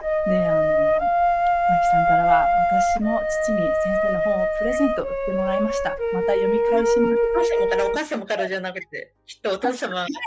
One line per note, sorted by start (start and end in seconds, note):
0.00 0.99 D#5
0.99 2.99 F5
3.00 5.00 D#5
5.01 5.98 C#5
5.98 7.97 A#4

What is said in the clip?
で、あの、マキさんからは、私も父に先生の本をプレゼントしてもらいました。また読み返します。お父様からお母様からじゃなくて、きっとお父様は